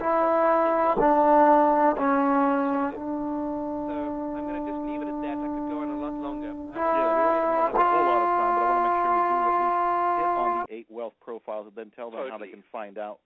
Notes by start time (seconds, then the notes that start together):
0.00 E4
0.99 D4
1.97 C#4
2.93 D4
6.75 E4
7.76 F4